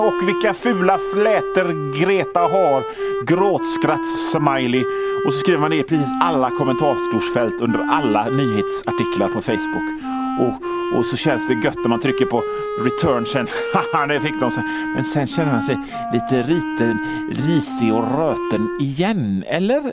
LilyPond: \new Staff \with { instrumentName = "clarinet" } { \time 4/4 \tempo 4 = 102 f'4 g'2. | a'4 g'8 f'8 e'2 | g'2 c'4 f'4~ | f'4 d'4 g'4 f'4 |
dis'4 c'4 f'4 dis'4 | f'8 g'8 gis'2 ais'4 | dis'2 cis'4 ais4 | dis'4. d'8 c'4 f'4 | }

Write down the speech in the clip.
och vilka fula flätor Greta har. Gråtskratts-smiley. Och så skriver man det i precis alla kommentatorsfält under alla nyhetsartiklar på Facebook. Och, och så känns det gött när man trycker på return sen. Haha, det fick de. Men sen känner man sig lite riten, risig och röten igen. Eller?